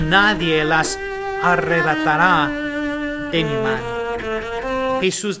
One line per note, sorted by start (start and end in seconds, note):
0.00 0.39 D#4
0.41 0.83 F4
0.86 1.70 G4
1.70 1.88 F4
1.88 2.08 D#4
2.08 3.34 D4
3.35 3.77 A3
3.77 4.19 A#3
4.21 4.42 A3
4.42 4.62 A#3
4.62 5.03 C4